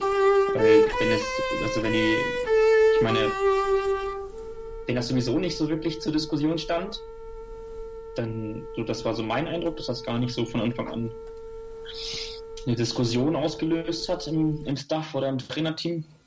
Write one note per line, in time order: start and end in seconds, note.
0.00 0.58 G4
0.58 0.89 A4
0.92 1.21 B4
1.21 1.82 C5
1.84 2.45 B4
2.45 3.07 A4
3.08 4.27 G4
4.27 14.68 A4